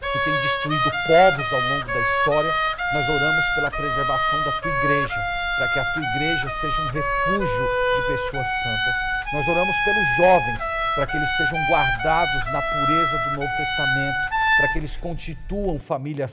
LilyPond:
\new Staff \with { instrumentName = "oboe" } { \time 4/4 \tempo 4 = 130 cis''4. dis''8 f''4 dis''4 | cis''4 dis''4 f''2 | dis''2 cis''4 f''4~ | f''4 fis''4 dis''4 cis''4 |
b'2 fis''2 | gis''2. e''4 | fis''4 g''4 fis''4 e''4~ | e''4 fis''2 a''4 | }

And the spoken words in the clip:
que tem destruído povos ao longo da história. Nós oramos pela preservação da tua igreja, para que a tua igreja seja um refúgio de pessoas santas. Nós oramos pelos jovens, para que eles sejam guardados na pureza do Novo Testamento, para que eles constituam famílias